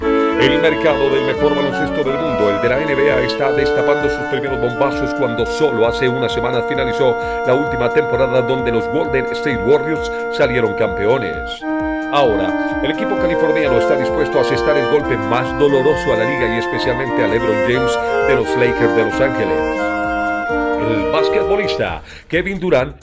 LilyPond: <<
  \new Staff \with { instrumentName = "clarinet" } { \time 4/4 \tempo 4 = 88 a'8 b'8 cis''4 d''8 fis''16 d''16 e''4 | cis''4 fis''4. f''4.~ | f''1~ | f''1~ |
f''4 g''2. | f''8 g''2~ g''8 a''4~ | a''4 ais''4 f''4 g''4~ | g''4 f''4. dis''4. | }
  \new Staff \with { instrumentName = "violin" } { \time 4/4 e'4 a'2 b'4 | a'1 | ais'1~ | ais'1~ |
ais'2. c''4~ | c''4 d''4 c''2~ | c''4 ais'8 c''8 d''8 c''8 ais'4 | c''2 ais'2 | }
  \new Staff \with { instrumentName = "saxophone" } { \time 4/4 cis'8 d'8 e'4 d'8 cis'8 b4 | e'4 d'2.~ | d'1~ | d'1~ |
d'4 dis'2. | f'2 e'4 f'4~ | f'2 ais'8 gis'8 g'8 f'8 | dis'2 d'4 g'4 | }
  \new Staff \with { instrumentName = "bassoon" } { \time 4/4 a4. gis8 fis4 gis4 | a4 d2 d'4 | ais1~ | ais1~ |
ais4 dis'4 d'4 c'8 ais8 | a4 ais4 c'4 f4 | f'8 dis'8 d'8 c'8 ais4 dis'8 d'8 | c'8 ais8 gis4 ais4 dis4 | }
>>